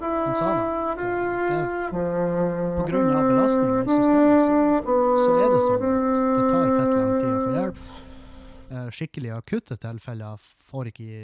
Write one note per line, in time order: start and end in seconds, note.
0.00 0.96 E4
0.96 1.91 F4
1.91 2.88 F3
2.89 3.85 C4
3.85 4.82 D4
4.84 5.78 B3
5.78 7.72 C4